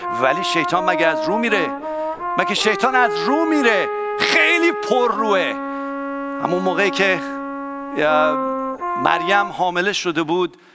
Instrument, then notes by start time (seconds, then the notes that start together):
trombone
0.00 F4
0.74 D#4
1.47 C#4
1.81 D#4
2.18 F4
2.59 G4
2.92 G#4
5.12 C#4
8.05 C4
8.79 F4